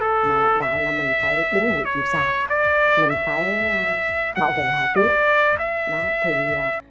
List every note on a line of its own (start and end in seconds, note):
0.00 0.61 A4
0.61 1.84 E5
1.84 2.46 C#5
2.49 3.09 D5
3.09 4.33 E5
4.35 4.95 F#5
4.95 5.57 D5
5.58 6.80 E5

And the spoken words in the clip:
mà lãnh đạo là mình phải đứng mũi chịu sào. Mình phải à, bảo vệ họ trước. Đó thì à,